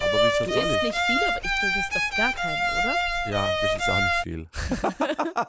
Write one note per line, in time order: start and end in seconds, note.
0.00 0.47 D5
0.47 0.92 D#5
0.92 1.39 F5
1.42 1.90 G5
1.90 2.11 G#5
2.11 2.34 G5
2.36 3.31 F5
3.31 3.78 D#5
3.78 4.24 F5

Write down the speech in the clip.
Aber wieso Du soll isst ich? nicht viel, aber ich, du isst doch gar keine, oder? Ja, das ist auch nicht viel.